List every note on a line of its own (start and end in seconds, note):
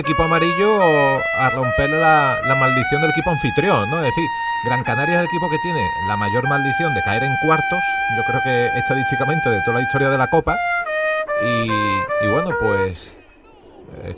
0.03 0.79 C#5
0.79 1.17 D#5
1.17 1.57 E5
1.62 2.42 D#5
2.42 2.82 E5
2.82 3.22 F#5
3.22 4.02 G#5
4.02 4.83 A#5
4.84 5.24 G#5
5.24 6.43 A#5
6.43 10.46 G5
10.47 10.85 F5
10.85 11.25 D#5
11.27 11.67 D5
11.69 12.08 C5
12.08 12.48 D5
12.50 12.90 A#4